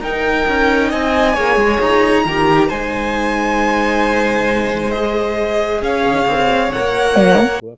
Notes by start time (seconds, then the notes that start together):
0.00 D#4 A#4 G5
0.47 C#4
0.89 C4 D#5 G#5
1.34 A#3 G#4 C#5
1.56 G#3
1.80 D#4 A#5
2.25 D#3 G4 A#4
2.68 G#3 D#4 C5 G#5
4.91 G#4 D#5
5.81 C#4 C#5 F5
6.27 C4
6.71 A#3 A#4 F#5